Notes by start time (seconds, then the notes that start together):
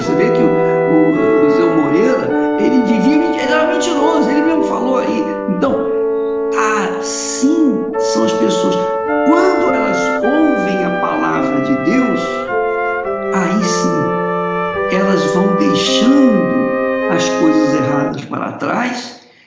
0.00 E3 B3 G4 E5
1.13 A3 C#4 A4
2.27 D4 F#5
2.83 C#4
3.41 B3 B4
3.97 A3
4.54 G3 E5
5.66 A3 C#4 A4
7.92 A4 C#5
9.05 D4 D5 F5
9.64 C4
10.20 B3 G4 G5
11.33 C4 C5 E5
11.92 B3
12.46 A3 F4 F5
13.04 G3 G4 E5
13.59 F3 A4 D5
14.73 G3 G4 B4
15.85 C4 C5 D#5
17.00 G#4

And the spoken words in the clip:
Você vê que o, o, o Zé Moreira, ele vivia, ele era mentiroso, ele mesmo falou aí. Então, assim são as pessoas. Quando elas ouvem a palavra de Deus, aí sim, elas vão deixando as coisas erradas para trás,